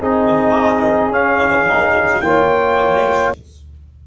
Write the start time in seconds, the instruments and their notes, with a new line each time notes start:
0.00 tuba C4, trombone D#4, horn G#4, trumpet D#5
1.08 tuba C#4, trombone C#4, trumpet F5
1.67 trombone D#4
2.21 tuba A#3, trombone F4, horn C#5, trumpet G5